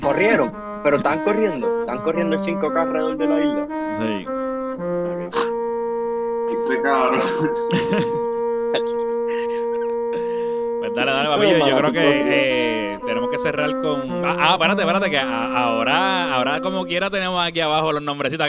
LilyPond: \new Staff \with { instrumentName = "bassoon" } { \time 4/4 \tempo 4 = 113 dis'4 gis4 dis'4 ais8 gis8 | g4 c'4 d'4 dis'4 | c'4 f4 ais2~ | ais1~ |
ais1~ | ais4. dis'4 d'4 dis'8~ | dis'8 b4 c'4 f4 g8~ | g8 c'2.~ c'8 | }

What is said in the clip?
Corrieron, pero están corriendo. Están corriendo el 5K alrededor de la isla. Sí. Ok. Este cabrón. Pues dale, dale, papi. Pero Yo, yo creo que eh, tenemos que cerrar con. Ah, ah, espérate, espérate, que a- ahora, ahora como quiera tenemos aquí abajo los nombrecitos.